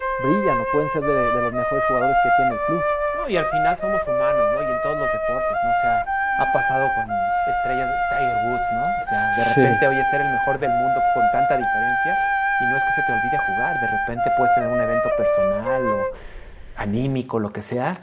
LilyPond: \new Staff \with { instrumentName = "flute" } { \time 4/4 \tempo 4 = 119 c''2 d''4 dis''4 | f''4 d''4. dis''8 f''8 dis''8 | d''4 dis''2 f''4 | g''2 f''2~ |
f''2 g''2~ | g''4 f''2 g''4~ | g''1 | f''4 dis''4 d''4 c''4 | }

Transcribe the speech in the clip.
brillan o pueden ser de, de los mejores jugadores que tiene el club. No, y al final somos humanos, ¿no? Y en todos los deportes, ¿no? O sea, ha pasado con estrellas, Tiger Woods, ¿no? O sea, de repente, sí. oye, ser el mejor del mundo con tanta diferencia y no es que se te olvide jugar, de repente puedes tener un evento personal o anímico, lo que sea.